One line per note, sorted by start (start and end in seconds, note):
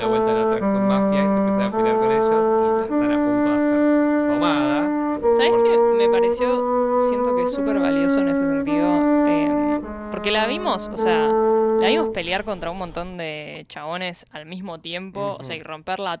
0.00 0.58 A3
0.59 1.70 G3
1.70 2.86 A3
2.88 5.19 D4
5.21 6.36 A#3
6.36 7.51 B3
7.51 8.65 C#4
8.65 9.80 D4
9.81 10.95 G#3
10.95 12.10 A3